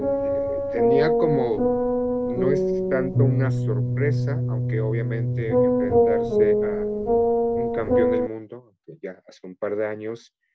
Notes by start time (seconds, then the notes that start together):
0.00 C#4
0.77 A#3
1.57 B3
2.36 F#3
3.14 B2
5.50 B3
5.90 A#3
6.29 G#3
7.06 A#3
7.89 B3